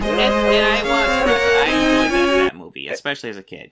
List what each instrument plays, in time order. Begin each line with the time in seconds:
0.00 cello G#3, viola G#4, violin C5 D#5
0.83 cello C#4, violin C#5 F5
1.05 cello C4
1.25 cello A#3, viola A#4, violin F#5
1.65 cello C4, viola D#4, violin D#5 G#5
2.09 cello C#4, viola F4, violin C#5
2.29 viola F#4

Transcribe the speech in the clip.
it's, and it's, and and I'm I just- was and- stressed. I enjoyed that that movie, especially as a kid.